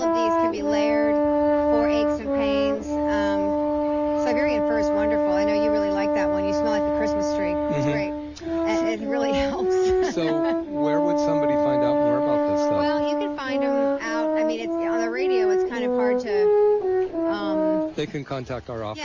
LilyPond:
\new Staff \with { instrumentName = "horn" } { \time 4/4 \tempo 4 = 107 e'4 d'2. | cis'4 d'2.~ | d'1~ | d'2. e'4 |
cis'4 fis'4 e'4 d'4~ | d'1 | cis'4 dis'4 e'4 fis'4 | b4 gis'4 fis'8 e'8 dis'4 | }